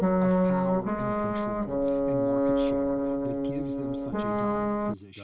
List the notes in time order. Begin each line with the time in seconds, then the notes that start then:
0.00 F#3
0.85 G#3
1.66 C#3
4.12 G#3